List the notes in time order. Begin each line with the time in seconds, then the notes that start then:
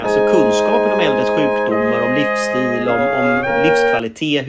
0.00 G#3 D#4 C5 G#5
1.70 G#4 D#5
2.86 C#4 C#5 F5
3.43 A#3 A#4 G5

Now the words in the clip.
Alltså kunskapen om äldres sjukdomar, om livsstil, om, om livskvalitet.